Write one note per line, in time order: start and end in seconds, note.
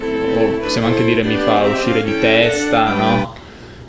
0.00 1.22 A3
0.00 0.61 C4
0.00 0.80 E4
0.00 0.60 A4
0.60 0.82 D4
0.60 0.80 B4
0.80 1.22 E4
0.80 1.21 A4
0.80 1.22 C5
1.22 1.62 B3
1.22 1.61 D4
1.22 2.03 G4
1.22 1.63 D5
1.61 1.82 C4
1.61 2.01 C4
1.61 1.83 E5
1.83 2.04 D4
1.83 2.06 F5
2.01 2.42 C#4
2.01 2.44 E4
2.01 2.84 A4
2.01 2.41 G5
2.41 3.25 D4
2.41 2.86 D4
2.41 2.82 F#5
2.85 3.25 G3
2.85 3.25 B4
2.85 3.25 G5